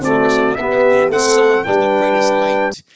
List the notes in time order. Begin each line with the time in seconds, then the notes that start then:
0.00 A3 C4 F#4 D5
0.54 B3 G4 E5
1.08 A3 C4 A4 F#5
1.64 G3 D4 B4 G5